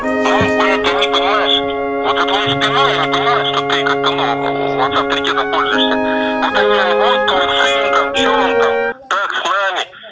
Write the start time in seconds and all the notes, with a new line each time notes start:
0.00 C4 D#4 G#4 D#5
0.82 C#4 F5
2.46 C#3
4.90 C#4
5.31 F#5
5.71 C4 D#4 G#5
6.50 G#3 G#4 C5
7.28 C#4 C#5 F5
8.13 C4 A#4 G5
8.53 A#3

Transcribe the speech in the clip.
Ну, блядь, они, понимаешь, вот за твоей спиной они понимают, что ты как-то, ну, отца авторитетом пользуешься. Вот они, вот твой сын там, что он там, так, с нами.